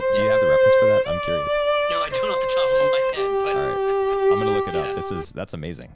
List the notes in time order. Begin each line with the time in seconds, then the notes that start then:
0.00 C5
1.04 D5
2.10 C5
3.14 G4